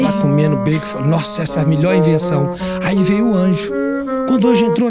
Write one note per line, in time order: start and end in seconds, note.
0.00 0.70 G3
0.70 1.44 G#3
1.46 1.84 C#3
1.87 2.19 D#3
2.19 2.56 F3
2.59 2.94 F#3
2.94 3.68 G#3
3.68 4.05 C#4
4.05 4.41 C4
4.41 4.78 A#3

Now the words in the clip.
lá comendo bacon e falou: Nossa, essa é a melhor invenção. Aí veio o anjo. Quando o anjo entrou